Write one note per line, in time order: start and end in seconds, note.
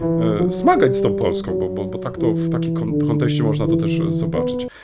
0.00 0.33 E3
0.38 0.74 F#3
0.74 1.46 G3
1.47 2.17 F#3
2.17 2.88 E3
2.88 3.60 D3
3.64 4.33 E3
4.33 4.68 B3